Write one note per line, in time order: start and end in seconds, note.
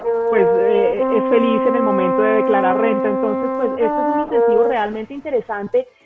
0.00 0.95 A#3
0.95 3.79 C4
3.79 4.27 D4
4.27 4.75 A#3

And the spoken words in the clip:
pues eh, es feliz en el momento de declarar renta. Entonces, pues esto es un incentivo realmente interesante